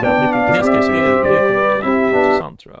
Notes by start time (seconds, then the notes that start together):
0.00 B3 D4 D5 G5
0.32 F5
0.59 C4 G4 E5
0.91 C5
1.23 G3 D5
1.52 B4
1.81 C4 E4 G4 E5
2.12 B3 D4